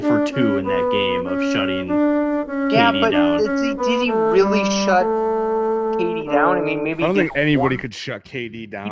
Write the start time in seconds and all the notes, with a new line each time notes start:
0.00 D4
0.30 C#4
0.63 B3
1.23 C#4
1.87 D4
2.46 C#4
3.11 D4
3.43 C#4
3.77 B3
4.06 A3
4.41 G3
4.98 A3
6.25 D3